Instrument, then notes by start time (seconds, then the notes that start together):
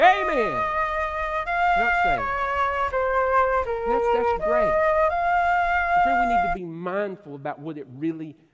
flute
0.00 D#5
1.46 F5
2.17 C#5
2.91 C5
3.66 A#4
4.39 D#5
5.09 F5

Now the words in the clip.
Amen. I got saved. And that's, that's great. But, friend, we need to be mindful about what it really